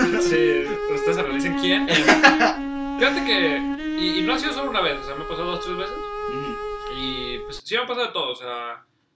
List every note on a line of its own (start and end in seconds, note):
0.00 0.63 F4
0.65 1.28 G#4
1.28 1.89 C#4
1.89 2.52 D#4
2.54 3.78 C#4
3.78 4.41 D#4
4.42 7.57 G#4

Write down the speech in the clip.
Sí, ustedes analicen quién. Eh, fíjate que. Y, y no ha sido solo una vez, o sea, me ha pasado dos, tres veces. Ujú. Y pues sí me ha pasado de todo, o sea,